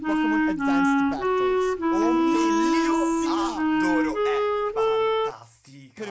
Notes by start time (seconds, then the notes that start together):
0.00 D#4
0.55 C#4
1.17 F#4
1.77 E4
3.52 D#4
4.12 G#4
4.73 A4